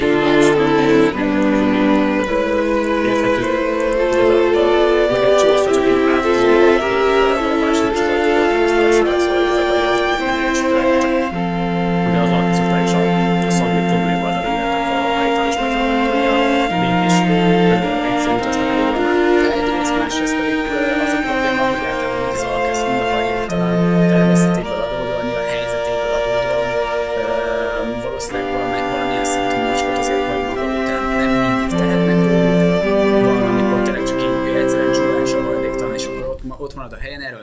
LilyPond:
<<
  \new Staff \with { instrumentName = "violin" } { \time 4/4 \tempo 4 = 53 a'4 b'2 c''4 | d''4 e''2 f''4 | g''4. f''2~ f''8~ | f''1~ |
f''4.~ f''16 g''2 f''16~ | f''8. dis''4 d''2~ d''16~ | d''4 f''2 e''4 | d''2 c''2 | }
  \new Staff \with { instrumentName = "violin" } { \time 4/4 f'8 e'8 d'4 b'4. a'8~ | a'8 g'4 a'8 ais'8 a'4. | d''4 c''4 a'2~ | a'8. ais'4 c''4 ais'8 a'8 ais'16~ |
ais'2~ ais'8. c''4~ c''16~ | c''8. a'4 ais'2~ ais'16~ | ais'4 g'2. | a'4 g'8 f'8 e'2 | }
  \new Staff \with { instrumentName = "viola" } { \time 4/4 d'8 c'8 b4 e'4. f'8~ | f'8 g'8 e'8 f'8 g'8 e'8 f'4~ | f'4 e'4 c'2~ | c'8. cis'4 c'8 cis'8 dis'4 d'16~ |
d'16 dis'8 f'8 d'8 dis'2 f'16~ | f'1~ | f'4 d'2 c'4~ | c'4 b4 g2 | }
  \new Staff \with { instrumentName = "cello" } { \time 4/4 d4 g4 gis4 a4 | b4 c'4 cis'4 d'8 a8 | ais4 c'4 f2~ | f8. ais4 a4 f4 ais16~ |
ais16 c'8 d'8 ais8 dis'8 d'8 c'8 ais8 a16~ | a8. f4 ais2~ ais16~ | ais4 b2 c'4 | f4 g4 c2 | }
>>